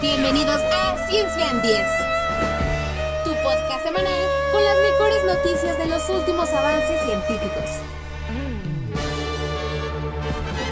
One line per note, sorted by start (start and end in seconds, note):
0.00 0.96 D#5
0.96 2.93 E5
2.95 3.93 D#5
3.93 5.88 C#5
5.88 7.85 D#5